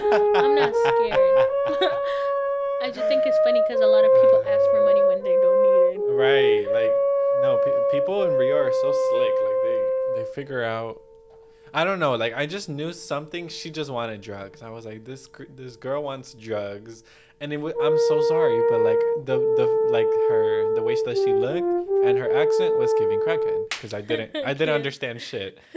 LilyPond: \new Staff \with { instrumentName = "horn" } { \time 4/4 \tempo 4 = 81 gis'4 ais'8 c''8 cis''2 | dis''4 c''4 cis''4 c''4 | gis'4 cis''2 c''4~ | c''2 a'2~ |
a'1~ | a'1 | ais'2 a'2~ | a'8 g'8 f'8 g'8 a'2 | }